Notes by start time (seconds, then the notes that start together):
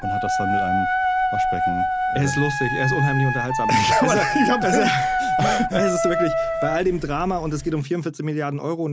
0.00 F#5
2.21 G#5
3.48 A5
4.04 G#5
4.58 F#5
5.70 E5